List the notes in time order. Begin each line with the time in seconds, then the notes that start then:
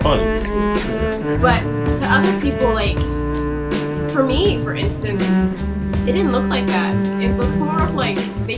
0.02 A3
0.41 G#3
0.83 A3
1.21 D3
1.38 E3
1.62 D3
2.00 G3
2.43 A3
2.81 D3
5.12 F#3
5.56 G3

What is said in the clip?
funny. But to other people, like for me, for instance, it didn't look like that. It looked more of like they